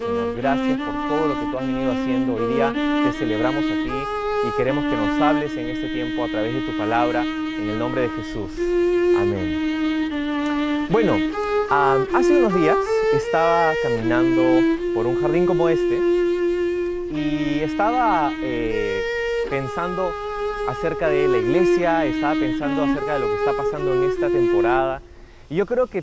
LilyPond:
\new Staff \with { instrumentName = "viola" } { \time 4/4 \tempo 4 = 77 ais8 c'8 d'4 c'4 ais8 d'8 | dis'4 gis'4 d'4 dis'4~ | dis'2. f'4 | dis'4 d'4 dis'8 gis'8 g'8 f'8 |
g'8 a'8 ais'4 e'4 f'4~ | f'2 dis'2 | ais'4 gis'2 fis'8 f'8 | dis'4 cis'8 gis'4 fis'8 f'4 | }